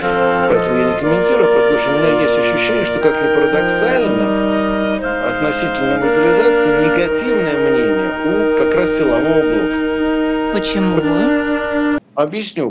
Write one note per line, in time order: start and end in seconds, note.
0.00 1.00 F3
0.00 0.50 C4
0.00 1.01 A4
0.00 0.51 F5
0.52 3.02 F4
0.52 1.01 D#5
1.01 2.01 A#3
1.01 4.99 A#4
1.01 3.00 D5
2.01 3.00 A#2
3.00 3.50 D#3
3.00 6.00 D#4
3.00 4.00 G5
3.50 4.00 F3
4.00 5.01 G3
4.00 5.00 D#5
4.99 6.00 G#3
4.99 5.99 C5
4.99 7.01 F5
6.00 7.00 A#3
6.00 7.00 D4
6.00 11.98 A#4
7.00 9.99 D#3
7.00 11.00 D#4
7.00 11.98 G5
9.99 10.99 D#4
11.01 11.98 D4